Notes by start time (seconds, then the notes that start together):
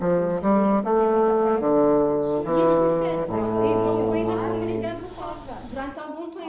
0.00 F3
0.41 G3
0.84 A3
1.60 D3
2.44 E3
3.28 A2